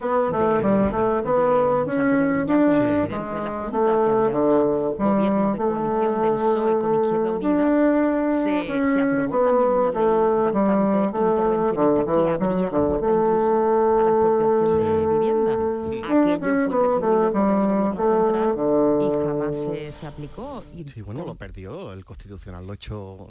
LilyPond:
\new Staff \with { instrumentName = "bassoon" } { \time 4/4 \tempo 4 = 97 b8 a8 g8 a8 b4 cis'4 | d'4 gis4 a4 d4 | g4 a2. | d'2 cis'4 b4 |
a4 g4 a4 d8 e8 | fis8 d8 a2.~ | a2 d'8 cis'8 b8 a8 | g4 a4 d2 | }